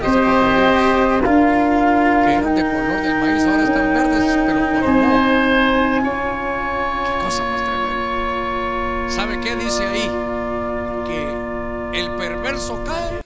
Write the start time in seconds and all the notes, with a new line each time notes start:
0.00 C4 G4 C5 D#5
1.22 D4 F4 A#4 F5
2.40 D#4 G5
3.64 C#4
4.80 C4 C5 G#5
6.01 C#4 F4 C#5
7.21 A#3 A#5
9.63 D5